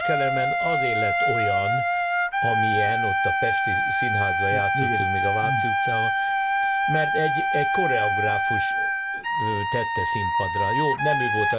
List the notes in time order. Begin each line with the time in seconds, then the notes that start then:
0.00 F5
2.31 G5
9.23 A#5
10.97 G#5